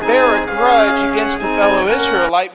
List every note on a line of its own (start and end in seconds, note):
0.00 0.48 C4
0.00 0.47 D#4
0.00 1.85 G#4
0.00 0.46 G#5
0.46 1.40 C#4
0.46 1.39 C#4
0.46 1.15 F5
1.15 1.38 F#5
1.39 1.86 C4
1.39 1.85 D#4
1.39 1.85 G#5
1.85 2.29 A#3
1.85 2.29 C#4
1.85 2.29 A#4
1.85 2.29 F#5